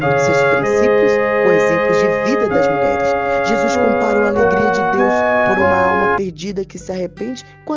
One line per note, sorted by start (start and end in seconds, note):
0.00 0.61 C#3
0.00 4.34 G#4
0.00 0.62 C#5
0.00 0.62 F5
0.61 2.46 G#3
0.61 2.48 C5
0.61 2.48 D#5
2.49 3.73 C#4
2.49 4.97 C#5
2.49 4.35 F5
3.73 4.35 B3
4.34 4.96 A#3
4.34 5.58 F#4
4.34 4.98 F#5
4.96 5.57 B3
4.96 5.57 D#5
4.96 6.18 G#5
5.57 6.18 C#4
5.57 6.18 F4
5.57 5.88 C#5
5.88 6.18 G#4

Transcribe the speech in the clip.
seus princípios com exemplos de vida das mulheres. Jesus comparou a alegria de Deus por uma alma perdida que se arrepende com a